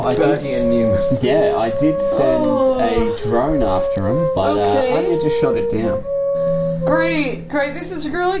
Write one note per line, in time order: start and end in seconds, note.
0.00 0.40 G#4
0.41 1.20 C#5
1.20 1.60 G#4
1.60 2.40 C#5
2.40 2.80 C5
2.82 3.19 A#4
3.19 3.39 G#4
3.43 4.00 C#5
4.00 4.40 C5
4.41 4.79 G#4
4.79 5.79 A#4
5.82 6.02 C5
6.02 6.79 C#5
6.79 7.19 C5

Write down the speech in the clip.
I Bertie did. and Newman. Yeah, I did send Oh. a drone after him, but Okay. uh, Anya just shot it down. Great, great. This is really